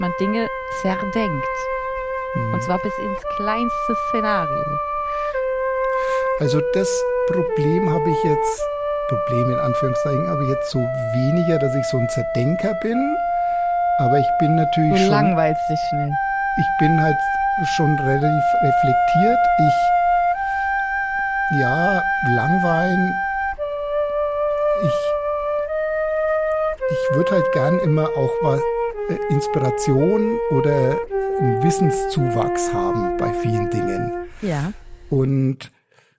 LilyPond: \new Staff \with { instrumentName = "flute" } { \time 4/4 \tempo 4 = 56 c''2. d''4~ | d''4 c''4 b'4 a'4 | d''2 e''2 | f''2. g''4~ |
g''4 f''2 g''4~ | g''2 d''2 | dis''4 c''4 ais'4 gis'4 | ais'4 g'4 f'2 | }